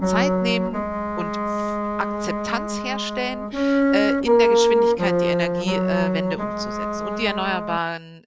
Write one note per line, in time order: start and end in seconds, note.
0.00 0.71 F#3
0.72 3.51 G#3
3.51 4.22 C#4
4.25 4.96 A#3
4.97 5.65 F3
5.65 6.35 F#3
6.37 7.78 G#3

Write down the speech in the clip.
Zeit nehmen und Akzeptanz herstellen, äh, in der Geschwindigkeit die Energiewende umzusetzen und die Erneuerbaren,